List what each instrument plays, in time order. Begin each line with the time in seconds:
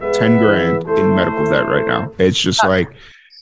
0.00 tuba G#3, trombone B3, horn G#4, trumpet E5
0.43 tuba E3
0.84 tuba A3, trombone A3, horn E4, trumpet C5